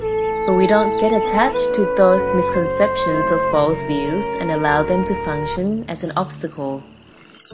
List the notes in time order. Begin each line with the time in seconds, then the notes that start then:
0.00 A4
1.52 B4
2.53 C5
3.54 A#4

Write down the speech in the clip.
But we don't get attached to those misconceptions or false views and allow them to function as an obstacle.